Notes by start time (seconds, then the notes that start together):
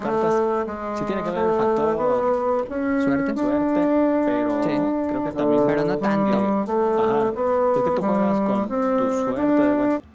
0.00 A3
0.66 G#3
1.34 A3
1.96 B3
2.68 C#4
3.34 D4
5.33 D3
6.00 G3
6.66 A3
7.34 B3
8.00 G3
8.68 C4
9.35 D4